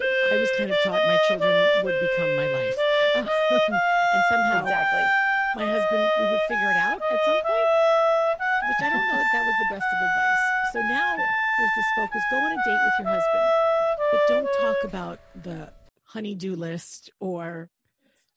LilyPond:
\new Staff \with { instrumentName = "clarinet" } { \time 4/4 \tempo 4 = 129 c''4. d''8 dis''4 d''4 | c''2 d''4 dis''4 | f''2 g''2 | dis''2 gis''4 dis''4 |
e''2 fis''8 gis''8 a''4~ | a''4 fis''2 gis''4 | a''2 gis''4 fis''4 | e''2 d''4 cis''4 | }